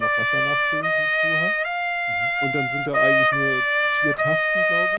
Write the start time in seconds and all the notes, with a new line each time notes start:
0.00 D5
0.82 D#5
1.64 F5
2.93 D#5
3.32 D5
4.17 D#5